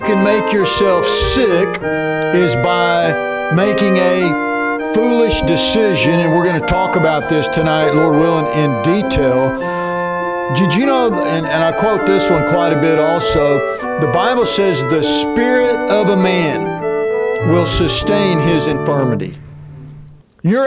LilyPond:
<<
  \new Staff \with { instrumentName = "trumpet" } { \time 4/4 \tempo 4 = 100 c''4 d''2 g''4 | f''4 g''4 dis''4 f''4 | g''2 a''4 f''4 | g''4 f''8 g''2~ g''8 |
a''2 g''8 a''16 g''16 a''8 g''8 | f''4 fis''4 e''4 d''4 | e''4 fis''2 e''8 fis''16 g''16 | e''4.~ e''16 d''2~ d''16 | }
  \new Staff \with { instrumentName = "horn" } { \time 4/4 g'8 a'8 ais'2 dis''4 | d''2 c''4 ais'4~ | ais'4 c''2 ais'4 | c''2 d''4 c''4~ |
c''2 e''8 d''8 e''4 | d''2 cis''4 b'4 | a'2 b'4. g'8 | a'4. g'8 fis'2 | }
  \new Staff \with { instrumentName = "trombone" } { \time 4/4 dis'4 f'4 g'8 gis'8 ais'4~ | ais'4 g'2 f'4 | dis'2. d'4 | e'4 f'2 e'4 |
f'2 g'8 f'8 e'8 a'8~ | a'2~ a'8 g'8 fis'4 | e'4 d'2.~ | d'8 b8 cis'4 a2 | }
  \new Staff \with { instrumentName = "tuba" } { \time 4/4 c'4 ais8 gis8 g8 f8 dis4 | ais4 b4 c'4 d'4 | dis'4 c'4 f4 ais4~ | ais4 a4 ais4 c'4 |
f4 f'4 e'8 d'8 cis'4 | d'2 a4 b4 | cis'4 d'4 b4 g8 e8 | a4 a,4 d2 | }
>>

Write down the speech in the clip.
can make yourself sick is by making a foolish decision, and we're going to talk about this tonight, Lord willing, in detail. Did you know, and, and I quote this one quite a bit also, the Bible says, the spirit of a man will sustain his infirmity. Your